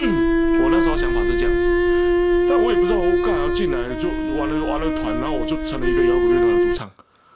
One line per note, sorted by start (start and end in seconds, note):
0.00 0.95 E4
0.95 3.86 F4
3.88 5.81 D#4
5.81 6.78 F4